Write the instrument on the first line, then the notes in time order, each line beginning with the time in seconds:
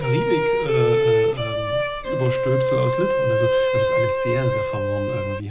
violin
0.00 A#4
0.67 A4
1.36 D5
2.03 C5